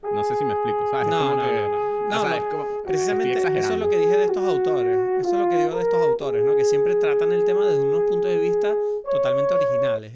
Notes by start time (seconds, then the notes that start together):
0.03 G#4
2.85 F#4
3.81 G#4
4.28 F#4
5.23 F4
5.72 A#4
6.20 G#4
9.04 C#5